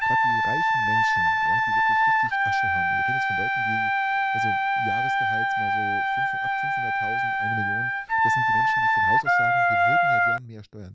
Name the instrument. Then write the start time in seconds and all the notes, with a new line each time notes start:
trumpet
0.00 A5
2.30 G5
8.08 A5
9.25 F5